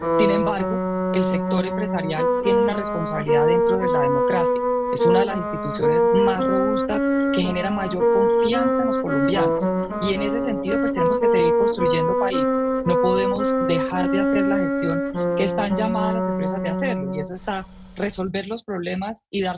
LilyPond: \new Staff \with { instrumentName = "bassoon" } { \time 4/4 \tempo 4 = 111 e4 fis2. | b8 ais8 gis4 ais4 b4~ | b4~ b16 ais8 gis4 ais4 c'16~ | c'8. cis'4 gis4 ais4 c'16~ |
c'8. cis'8 e8 fis8 gis8 cis4 cis'16~ | cis'16 b8 ais4 b4 c'4 b16~ | b8. c'4 cis'2~ cis'16 | f4 fis2. | }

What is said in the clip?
Sin embargo, el sector empresarial tiene una responsabilidad dentro de la democracia. Es una de las instituciones más robustas que genera mayor confianza en los colombianos. Y en ese sentido, pues tenemos que seguir construyendo país. No podemos dejar de hacer la gestión que están llamadas las empresas de hacerlo y eso está resolver los problemas y dar